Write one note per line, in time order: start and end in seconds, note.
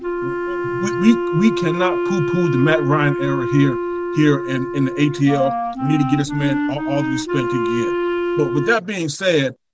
0.00 5.25 F4
5.25 5.75 A#3
5.75 6.25 C4
6.26 6.74 D4
6.74 7.24 D#4
7.25 8.75 F4